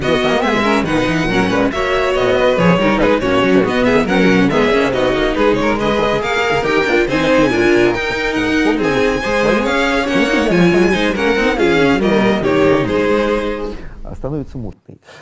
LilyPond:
<<
  \new Staff \with { instrumentName = "violin" } { \time 4/4 \tempo 4 = 140 dis''4 e''4 fis''2 | e''4 dis''4 cis''4 b'8 cis''8~ | cis''8 dis''8 e''8 fis''4 e''4 dis''8~ | dis''8 b'8 cis''8 dis''4 f''4 g''8~ |
g''8 gis''2 g''4 fis''8~ | fis''8 gis''2 f''4 fis''8~ | fis''8 gis''4. fis''4 f''4 | dis''4 cis''4 c''2 | }
  \new Staff \with { instrumentName = "violin" } { \time 4/4 fis'4 gis'8 ais'8 b'4 ais'8 b'8 | cis''4. b'4 ais'8 gis'8 fis'8~ | fis'4 gis'8 ais'4 gis'4 fis'8~ | fis'8 gis'8 ais'8 b'4 ais'4.~ |
ais'8 c''4 ais'2~ ais'8~ | ais'8 gis'4 c''4 cis''4.~ | cis''4. c''8 ais'4 gis'4 | ais'4 g'4 gis'2 | }
  \new Staff \with { instrumentName = "viola" } { \time 4/4 b4. cis'8 dis'4 cis'4 | fis'2 gis'8 dis'4 cis'8~ | cis'8 b4 cis'4 b8 cis'8 dis'8~ | dis'4. gis'2 g'8 |
f'8 dis'4 f'4 dis'4.~ | dis'4. gis'2 cis'8 | dis'8 f'4 dis'8 cis'8 dis'8 f'8 cis'8 | ais4 dis'2. | }
  \new Staff \with { instrumentName = "cello" } { \time 4/4 b8 ais8 gis4 dis8 e8 fis8 gis8 | ais4 b4 f8 g8 gis8 ais8 | fis8 b4 fis4 gis8 ais8 b8 | ais8 gis2 ais4 dis'8 |
d'8 c'4 d'4 dis'4.~ | dis'8 c'4 gis4 cis'4 ais8~ | ais8 f8 fis8 gis8 ais8 c'8 cis'4 | g4 dis4 gis2 | }
>>